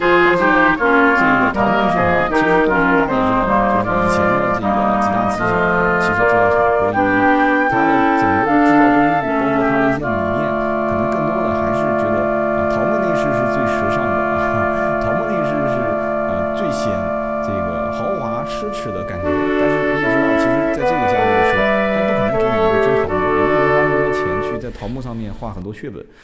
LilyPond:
<<
  \new Staff \with { instrumentName = "flute" } { \time 4/4 \tempo 4 = 78 c''4 cis''4 dis''4 ais'4 | c''4 d''4 dis''2 | d''4 g''2 f''4 | e''4 d''2.~ |
d''1~ | d''1~ | d''2 e''4 fis''4 | e''2 d''2 | }
  \new Staff \with { instrumentName = "oboe" } { \time 4/4 gis'8 g'8 f'4 ais'8 gis'8 g'8 f'8 | dis'4 f'4 dis'4 f'4~ | f'4 g'4 a'2~ | a'8 g'8 f'2.~ |
f'1~ | f'1~ | f'4 a'2 d''4~ | d''4 cis''4 a'2 | }
  \new Staff \with { instrumentName = "clarinet" } { \time 4/4 f'8 dis'8 cis'8 c'8 ais4 dis'8 cis'8 | c'8 ais8 gis4 ais4 f4 | ais4 d'4 e'4 d'4 | cis'4 a2.~ |
a1~ | a1~ | a4 fis'4 e'4 b'4~ | b'4 a'8 g'8 fis'2 | }
  \new Staff \with { instrumentName = "bassoon" } { \time 4/4 f4 ais8 gis8 g8 f8 dis4 | gis8 g8 f4 g4 a4 | ais4 b4 cis'4 d'4 | a4 d2.~ |
d1~ | d1~ | d4 d'4 cis'4 b8 a8 | g4 a4 d2 | }
>>